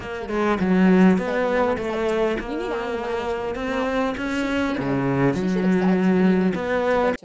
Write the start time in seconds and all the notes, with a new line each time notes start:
0.00 A#3
0.28 G#3
0.60 F#3
1.17 B3
1.78 A3
2.39 A#3
3.55 C4
4.17 C#4
4.77 C#3
5.34 F#3
6.54 B3